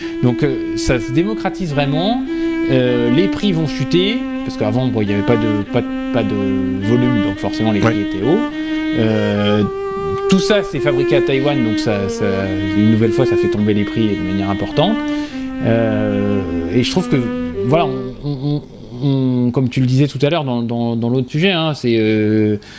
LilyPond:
\new Staff \with { instrumentName = "viola" } { \time 4/4 \tempo 4 = 106 e'2. c'4 | e'4 d'4 c'2~ | c'4 d'4 c'2 | d'4 dis'4. d'8 dis'4 |
ais'8 gis'8 g'2 f'4 | dis'4 ais4 dis'4 f'4 | dis'2 d'4 c'4~ | c'2 b4 g4 | }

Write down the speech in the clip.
Donc ça se démocratise vraiment. les prix vont chuter, parce qu'avant, il n'y avait pas de, pas, pas, de volume, donc forcément les prix étaient hauts. tout ça, c'est fabriqué à Taïwan, donc ça, une nouvelle fois, ça fait tomber les prix de manière importante. et je trouve que voilà, on, comme tu le disais tout à l'heure dans, l'autre sujet, hein, c'est euh,